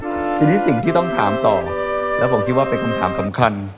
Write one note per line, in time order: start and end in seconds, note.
0.00 0.82 D4
0.00 0.82 F4
0.00 0.40 A4
0.00 0.82 F5
0.40 0.82 B4
0.82 1.65 C4
0.82 3.28 G4
0.82 1.64 C5
0.82 1.64 E5
1.64 2.46 B3
1.64 2.45 D5
1.64 2.49 D5
2.45 3.28 C4
2.45 3.27 C5
2.45 3.29 D#5